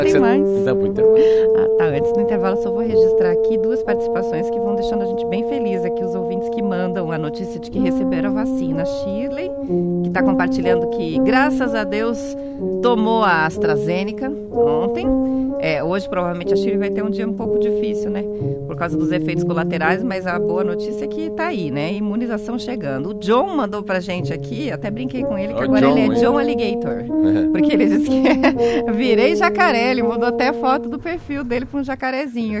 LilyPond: \new Staff \with { instrumentName = "tuba" } { \time 4/4 \tempo 4 = 62 g4 a4 ais4 a4 | ais1 | c'4 cis'4 f8 c'8 ais8 c'8 | cis'4 fis4 gis4 ais8 c'8 |
cis'4 g4 gis4 cis8 dis8 | f8 fis8 gis2.~ | gis4 cis4 cis'8 c'8 ais4 | dis'8 d'8 c'8 ais8 gis4 ais4 | }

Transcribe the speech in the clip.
e tem você... mais. Então, para o intervalo. Ah, tá. Antes do intervalo, só vou registrar aqui duas participações que vão deixando a gente bem feliz aqui, os ouvintes que mandam a notícia de que receberam a vacina. Shirley, que está compartilhando que, graças a Deus, tomou a AstraZeneca ontem. É, hoje, provavelmente, a Shirley vai ter um dia um pouco difícil, né? Por causa dos efeitos colaterais, mas a boa notícia é que está aí, né? Imunização chegando. O John mandou pra gente aqui, até brinquei com ele, que agora John ele é ainda. John Alligator. porque ele disse que virei jacaré, ele mudou até foto do perfil dele para um jacarezinho